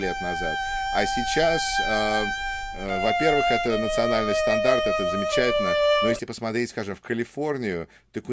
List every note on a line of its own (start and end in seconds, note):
0.00 2.88 G5
2.88 3.69 F5
3.69 5.31 D#5
5.31 6.13 D5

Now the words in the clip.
лет назад. А сейчас... Э, Э, во-первых, это национальный стандарт, это замечательно, но если посмотреть, скажем, в Калифорнию, так у